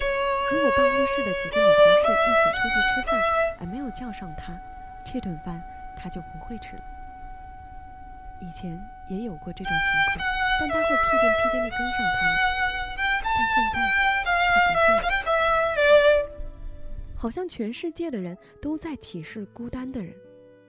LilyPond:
\new Staff \with { instrumentName = "violin" } { \time 4/4 \tempo 4 = 118 cis''2. d''4 | e''4 fis''4 e''4 fis''4~ | fis''1~ | fis''1~ |
fis''2. g''4 | fis''4 e''2 fis''4~ | fis''4. g''8 a''4 g''4 | f''4 e''8 f''16 g''16 e''4 d''4 | }